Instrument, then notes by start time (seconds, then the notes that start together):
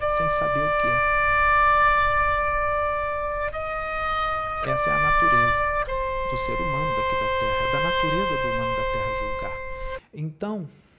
oboe
0.00 D5
3.52 D#5
4.67 D5
5.87 C5